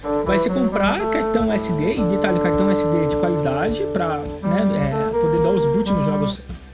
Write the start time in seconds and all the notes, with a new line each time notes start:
0.03 D3
0.24 E3
0.47 F#3
0.70 G3
0.98 A3
1.48 A2
1.95 D3
4.41 G3
4.90 A3
5.11 A#3
5.84 G3